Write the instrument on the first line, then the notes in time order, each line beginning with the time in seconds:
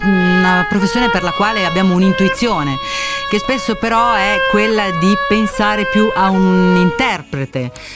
oboe
0.00 G#4
0.78 A#4
1.17 C#5
2.01 C5
2.35 C#5
3.95 C5
4.73 C#5
5.52 C5
6.32 A#4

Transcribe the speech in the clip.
una professione per la quale abbiamo un'intuizione, che spesso però è quella di pensare più a un interprete